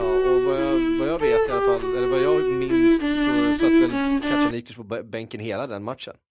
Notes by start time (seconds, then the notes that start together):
0.00 F#4
0.56 E4
1.19 A4
1.49 G4
1.81 F#4
2.69 E4
2.99 D4
3.59 E4
3.89 C#4
4.22 D4